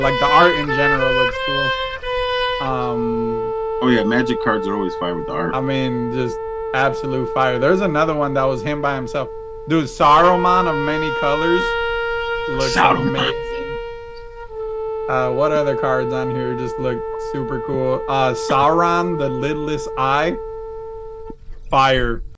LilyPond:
\new Staff \with { instrumentName = "oboe" } { \time 4/4 \tempo 4 = 90 b'4 a'8 b'8 c''4 b'4 | a'1~ | a'1~ | a'2. ais'4~ |
ais'1~ | ais'4.~ ais'16 a'2~ a'16~ | a'1~ | a'1 | }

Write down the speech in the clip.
Like the art in general looks cool. Um, Oh yeah, magic cards are always fire with the art. I mean, just absolute fire. There's another one that was him by himself. Dude, Saruman of many colors looks Saruman. amazing. Uh, what other cards on here just look super cool? Uh, Sauron, the lidless eye, fire.